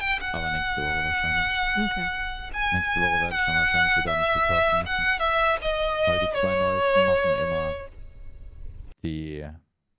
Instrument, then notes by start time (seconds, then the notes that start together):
violin
0.00 G5
0.20 F#5
2.53 G#5
3.30 F#5
4.06 E5
4.85 F#5
5.19 E5
5.62 D#5
6.34 C#5